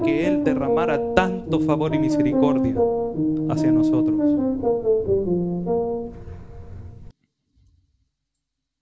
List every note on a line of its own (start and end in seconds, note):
0.00 0.21 E4
0.23 0.43 D4
0.44 0.64 C4
0.64 1.46 A#3
1.46 1.88 D#3
1.90 2.09 D#4
2.09 2.30 D4
2.32 2.74 C4
2.75 3.14 A#3
3.14 3.55 D#3
3.55 4.18 D#4
4.18 4.37 D4
4.37 4.58 C4
4.62 4.82 A#3
4.82 5.03 A3
5.06 5.25 G3
5.25 5.66 F3
5.66 6.08 A#3